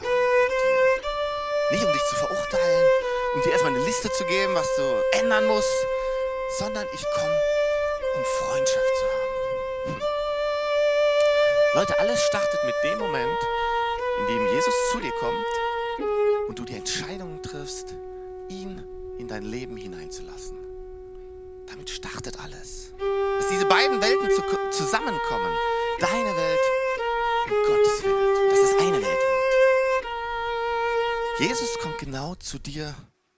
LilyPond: \new Staff \with { instrumentName = "violin" } { \time 4/4 \tempo 4 = 60 b'8 c''8 d''4. c''8 b'4 | c''2. d''4 | c''2 d''2~ | d''4 ais'4 b'4 ais'4 |
gis'8 fis'2.~ fis'8~ | fis'2. g'4~ | g'4 ais'4 c''4 ais'8 gis'8 | g'4 c''4 ais'2 | }